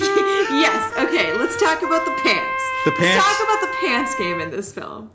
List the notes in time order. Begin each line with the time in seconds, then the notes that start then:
0.00 G4
0.44 A4
0.91 A#4
1.82 C5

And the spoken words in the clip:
yes. Okay, let's talk about the pants. The Let's pants- talk about the pants game in this film.